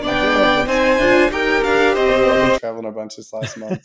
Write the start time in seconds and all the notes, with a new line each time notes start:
0.00 B3 D4 D5
0.06 G5
0.66 C4 D#4 C5 G#5
0.98 D4 F4
1.30 D#4 G4 A#4 G5
1.63 D4 F5
1.94 C4 C5 D#5